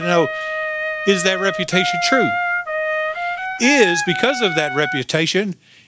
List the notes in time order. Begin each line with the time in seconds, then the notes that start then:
0.00 D#5
1.71 F5
2.66 D#5
3.14 F5
3.36 F#5
3.62 G#5
4.06 F#5